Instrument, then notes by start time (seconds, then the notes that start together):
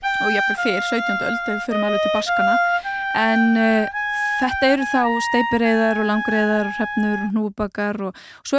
clarinet
0.02 G5
0.56 F5
1.69 D#5
2.25 F5
2.82 G5
3.92 G#5
4.48 G5
4.77 G#5
5.03 A#5
5.62 G#5